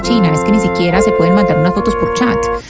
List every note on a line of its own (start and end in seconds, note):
0.00 0.87 F3
0.00 0.86 C4
0.00 0.89 A4
0.00 1.74 F5
0.89 1.76 A3
0.89 2.61 F4
0.89 1.75 C5
1.74 2.61 A#3
1.74 2.61 A#4
1.74 2.60 C#5